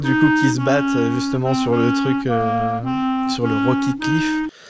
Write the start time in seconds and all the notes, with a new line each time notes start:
0.02 D#4
0.55 C#4
1.42 C4
1.69 C#4
2.26 A#3
2.82 C4
3.40 C#4
3.97 D#4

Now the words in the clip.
du coup, qui se battent euh, justement sur le truc, euh, sur le Rocky Cliff,